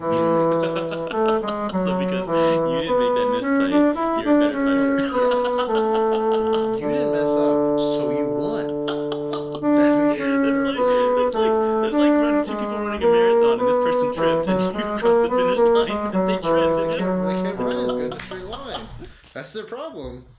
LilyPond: \new Staff \with { instrumentName = "bassoon" } { \time 4/4 \tempo 4 = 106 e2 a8 gis8 fis4 | e4 b4 cis'8 d'8 e'8 d'8 | cis'4 b4 a2 | d1~ |
d4 d'4 cis'4 b4 | a4 d'4 gis4 ais4 | b4 e8 fis8 gis8 ais8 b8 ais8 | gis8 fis8 e4 fis4 b,4 | }